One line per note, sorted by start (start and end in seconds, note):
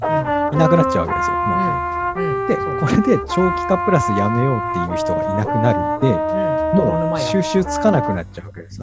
0.03 0.25 D#4
0.25 0.52 D4
0.53 1.07 C4
1.09 2.15 F4
2.15 3.24 G4
3.30 4.89 F4
4.89 5.43 D#4
5.46 6.00 D4
6.00 7.63 D#4
7.64 8.17 D4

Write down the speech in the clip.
はい。いなくなっちゃうわけですよ。もう。うん。うん。で、これで長期化プラスやめようっていう人がいなくなるんで、うん。もう収集つかなくなっちゃうわけです。